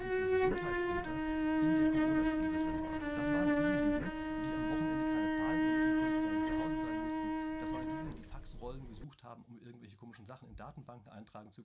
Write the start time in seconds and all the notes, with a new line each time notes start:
0.00 F#4
0.53 F4
1.03 D#4
3.00 D4
4.04 D#4